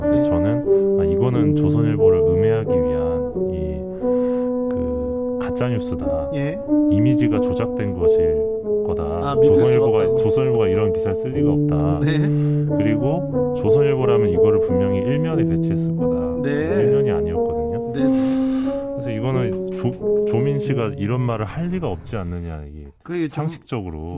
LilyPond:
\new Staff \with { instrumentName = "tuba" } { \time 4/4 \tempo 4 = 90 d'4 g4 d4 a4 | b4 fis4 b2~ | b4 cis'4 d'4 b4 | a4 gis4 a2~ |
a4 d2 d'8 cis'8 | b8 a8 gis8 a8 b4 e4 | b4 gis4 ais4 c'4 | cis'4 fis4 gis4 cis4 | }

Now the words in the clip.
근데 네. 저는 아, 이거는 조선일보를 음해하기 위한 이 그 가짜 뉴스다. 예. 이미지가 조작된 것일 거다. 아, 조선일보가 조선일보가 이런 기사를 쓸 리가 없다. 네. 그리고 조선일보라면 이거를 분명히 일면에 배치했을 거다. 네. 일면이 아니었거든요. 네. 네. 그래서 이거는 조, 조민 씨가 이런 말을 할 리가 없지 않느냐 이게 그 상식적으로.